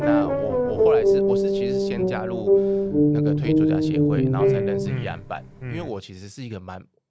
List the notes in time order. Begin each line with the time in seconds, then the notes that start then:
0.00 D4
0.27 C#4
0.49 B3
0.76 A3
1.00 G3
1.96 F#3
2.45 G3
2.90 D3
3.44 D#3
3.92 D3
4.15 C3
4.38 G3